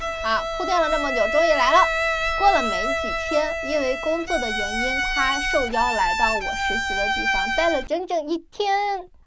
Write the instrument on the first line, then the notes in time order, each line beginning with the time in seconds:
violin
0.00 E5
4.26 F#5
5.73 A5
6.40 G5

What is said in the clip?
啊，铺垫了这么久，终于来了。过了没几天，因为工作的原因，他受邀来到我实习的地方，待了整整一天。